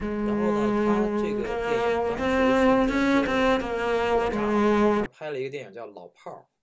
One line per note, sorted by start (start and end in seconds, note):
0.00 1.45 G#3
1.45 2.18 A#3
2.18 2.88 C4
2.88 3.25 C#4
3.26 3.60 C4
3.60 4.31 A#3
4.31 5.03 G#3